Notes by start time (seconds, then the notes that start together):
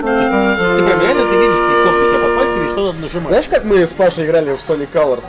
0.00 A3 C4 C5 F5
0.30 G3 A#4
0.55 F3 F4 A4
1.13 A#3 A#4 D5